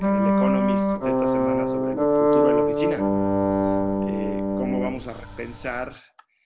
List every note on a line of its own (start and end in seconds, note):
0.00 0.98 G3
0.99 1.95 C3
1.95 2.93 D3
2.96 4.93 G2